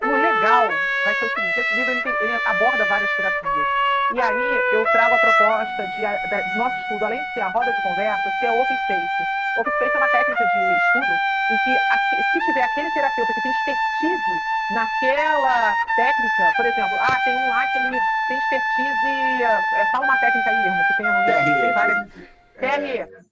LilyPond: \new Staff \with { instrumentName = "trumpet" } { \time 4/4 \tempo 4 = 87 a'4 cis''4 e''4 d''4~ | d''4 cis''4 b'4 e''4 | fis''2. g''4~ | g''2 d''4 f''4 |
g''2 a''2~ | a''2 ais''4 a''4 | g''2 a''2~ | a''4 g''4. f''4. | }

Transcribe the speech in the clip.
o legal vai ser o seguinte: esse livro ele, tem, ele, aborda várias terapias. E aí eu trago a proposta de, de, do nosso estudo, além de ser a roda de conversa, ser a Open Space. Open Space é uma técnica de estudo em que, aqui, se tiver aquele terapeuta que tem expertise naquela técnica, por exemplo, ah, tem um lá que ele tem expertise, é, fala uma técnica aí, Irmo, que tenha no livro, tem várias. TRE.